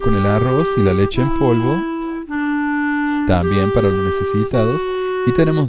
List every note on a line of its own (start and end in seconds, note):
0.00 1.13 G4
1.13 2.26 E4
2.26 3.40 D4
3.40 4.50 G4
4.50 5.63 F#4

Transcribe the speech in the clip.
con el arroz y la leche en polvo, también para los necesitados. Y tenemos